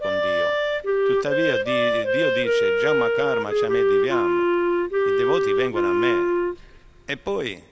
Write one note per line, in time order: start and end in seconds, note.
0.00 0.82 D5
0.83 1.24 G4
1.26 1.65 C5
1.65 2.04 D5
2.04 2.45 C5
2.45 3.47 A#4
3.47 3.67 G#4
3.67 4.08 G4
4.08 4.89 F4
4.89 5.71 G4
5.72 6.54 F4